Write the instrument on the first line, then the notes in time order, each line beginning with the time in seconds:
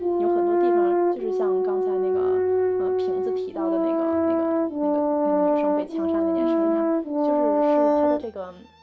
horn
0.00 F4
1.18 F#4
3.53 E4
4.70 D4
5.88 E4
7.04 D4